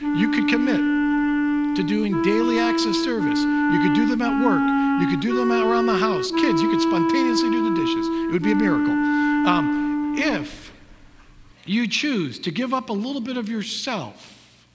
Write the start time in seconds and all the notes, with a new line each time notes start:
0.00 D4
2.09 E4
3.15 D4
4.18 C#4
5.26 F#4
6.29 E4
8.38 D4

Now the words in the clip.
You could commit to doing daily acts of service. You could do them at work. You could do them around the house. Kids, you could spontaneously do the dishes. It would be a miracle. Um, if you choose to give up a little bit of yourself